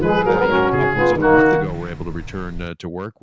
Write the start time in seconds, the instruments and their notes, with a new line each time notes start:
0.00 tuba F3, trombone G#3, saxophone G#4, oboe B4
0.23 tuba F#3, trombone A#3, oboe A#4
0.37 trombone B3
0.48 trombone C#4, saxophone F#4
0.71 tuba C#3, oboe G#4
0.94 trombone B3, saxophone F4
1.14 tuba D#3, trombone A#3, saxophone D#4
1.21 oboe F#4